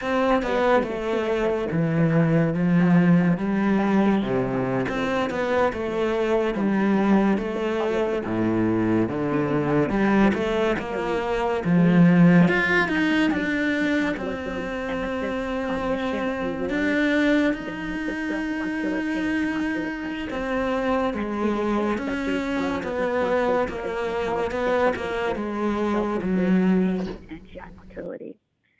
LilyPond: \new Staff \with { instrumentName = "cello" } { \time 4/4 \tempo 4 = 71 c'8 b8 a4 e4 f4 | g4 c8. c'8 b8 a4 g16~ | g8. a4 a,4 d4 g16~ | g16 a8 ais4 f4 f'8 dis'8 d'16~ |
d'8. c'2. d'16~ | d'8. dis'2.~ dis'16 | c'4 gis4 cis'4 b4 | ais4 b8 ais8 gis4 fis4 | }